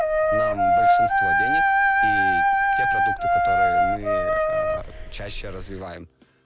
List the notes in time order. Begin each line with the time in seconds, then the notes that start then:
0.00 D#5
0.56 F5
1.08 G5
3.18 F5
4.02 D#5